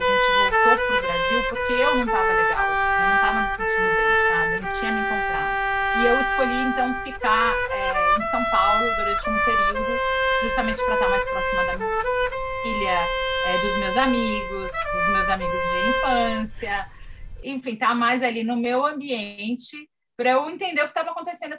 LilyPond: \new Staff \with { instrumentName = "oboe" } { \time 4/4 \tempo 4 = 117 b'4 a'8 b'8 c''4 b'4 | a'4 g'2 a'4~ | a'4 g'2.~ | g'2 b'4 c''8 d''8 |
e''2 d''4 c''4~ | c''4 b'4 c''4 a'8 b'8 | c''1~ | c''8. e''16 d''4 c''2 | }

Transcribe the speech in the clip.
gente voltou para o Brasil porque eu não estava legal, assim, eu não estava me sentindo bem, sabe? Eu não tinha me encontrado. e eu escolhi então ficar é, em São Paulo durante um período, justamente para estar mais próxima da minha família, é, dos meus amigos, dos meus amigos de infância, enfim, estar tá mais ali no meu ambiente para eu entender o que estava acontecendo